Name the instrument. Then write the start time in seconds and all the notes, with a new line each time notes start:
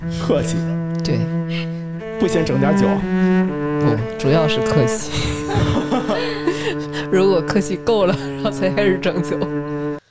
cello
0.00 E3
1.99 A3
2.50 G3
3.00 F#3
3.48 D3
4.00 A3
5.00 D3
8.02 C#3
9.01 D3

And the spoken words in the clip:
客气，对，不先整点酒。不，主要是客气。如果客气够了，然后才开始整酒。